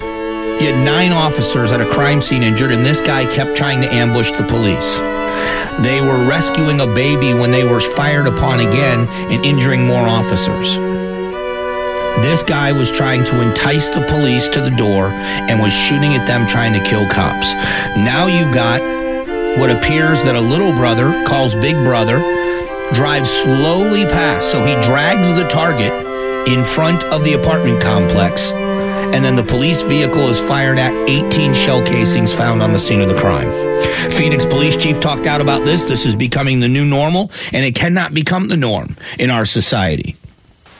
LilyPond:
<<
  \new Staff \with { instrumentName = "violin" } { \time 4/4 \tempo 4 = 53 cis''4 d''4 e''4 fis''4 | e''4 fis''4 d''4 e''4 | cis''2 d''4 e''4 | fis''4 g''2.~ |
g''4 f''4 g''4 a''4 | g''4 f''2 e''4 | d''2 e''4 c''4~ | c''4 d''8 c''8 b'4 a'4 | }
  \new Staff \with { instrumentName = "violin" } { \time 4/4 a'4. gis'8 a'2 | b'4 cis''4 b'4. cis''8 | ais'2 b'4 a'4~ | a'4 b'2. |
c''4 a'8 f'8 c''2~ | c''4 d''2 c''4~ | c''2 b'4 a'4~ | a'4 b'8 a'8 gis'4 e'4 | }
  \new Staff \with { instrumentName = "viola" } { \time 4/4 e'4 d'4 e'4 d'4~ | d'4 cis'4 fis'4 g'4 | fis'2. e'4 | d'1 |
e'4 f'8 ais'8 e'4 f'4 | g'4 a'4 g'2 | a'4 g'4 e'2 | f'2 b8 c'16 d'16 c'4 | }
  \new Staff \with { instrumentName = "cello" } { \time 4/4 a4 b4 cis'4 d'4 | gis4 ais4 b4 e4 | fis2 b4 cis'4 | d'4 g2. |
c'4 d'4 c'4 f'4 | e'4 d'8 c'8 b4 c'4 | f4 g4 gis4 a8 g8 | f8 e8 d4 e4 a,4 | }
>>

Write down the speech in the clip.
You had nine officers at a crime scene injured, and this guy kept trying to ambush the police. They were rescuing a baby when they were fired upon again and injuring more officers. This guy was trying to entice the police to the door and was shooting at them trying to kill cops. Now you've got what appears that a little brother calls big brother drives slowly past. So he drags the target in front of the apartment complex. And then the police vehicle is fired at 18 shell casings found on the scene of the crime. Phoenix police chief talked out about this. This is becoming the new normal, and it cannot become the norm in our society.